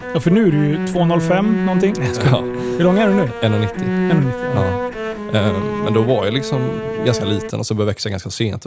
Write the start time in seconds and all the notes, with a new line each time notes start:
0.00 B3
0.24 A3
0.50 G3
0.70 F#3
0.96 E3
1.41 F#3
1.89 B2
2.82 B3
3.27 A#3
3.76 F#3
4.22 B3
4.93 A3
5.15 G#3
6.10 A3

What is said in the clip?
ja, för nu är du ju 2,05 någonting. Nej, jag. Ja, Hur lång är du nu? 1,90. 1,90? Ja. Ja. Eh, Men då var jag liksom ganska liten och så började jag växa ganska sent.